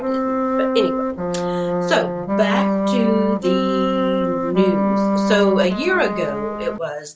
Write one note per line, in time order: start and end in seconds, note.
0.00 1.13 C4
1.17 2.26 F3
2.26 3.40 G3
3.41 4.53 C4
4.53 5.67 G3
5.68 6.78 G#3